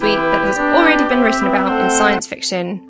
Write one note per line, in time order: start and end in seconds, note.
0.00 0.54 E3
0.00 0.53 E4
0.00 1.60 G4
0.00 0.55 B4
0.54 1.09 B3
0.54 1.11 D4
0.54 1.09 D5
1.09 1.38 C4
1.09 2.19 C4
1.09 1.64 E5
1.40 1.67 B3
1.65 2.19 A3
1.65 2.19 C5
1.65 2.19 F#5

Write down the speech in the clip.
week that has already been written about in science fiction.